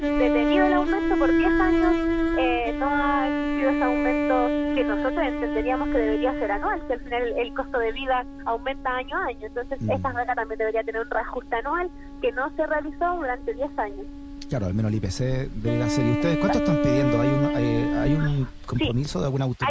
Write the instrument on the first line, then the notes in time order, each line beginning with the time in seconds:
viola
0.00 D4
0.86 E4
2.64 D4
6.96 C#4
15.65 D4